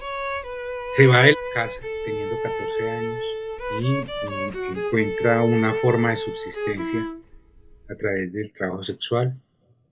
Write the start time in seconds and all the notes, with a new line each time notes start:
0.00 C#5
0.43 B4
1.82 A4
3.58 B4
3.82 C#5
4.07 D5
4.28 C#5
4.54 F#4
4.74 G#4
4.95 A4
6.53 G#4
6.77 E4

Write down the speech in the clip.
se va de la casa teniendo 14 años y mm, encuentra una forma de subsistencia a través del trabajo sexual,